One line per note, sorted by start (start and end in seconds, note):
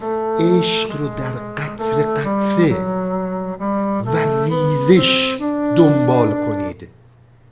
0.00 0.88 A3
0.88 1.77 G#3
1.77 2.22 A3
2.23 2.68 G3
2.69 3.58 F#3
3.59 4.03 G3
4.05 4.48 A3
4.48 4.93 B3
4.94 5.39 C4
5.39 6.72 D4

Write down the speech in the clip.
عشق رو در قطر قطره و ریزش دنبال کنید.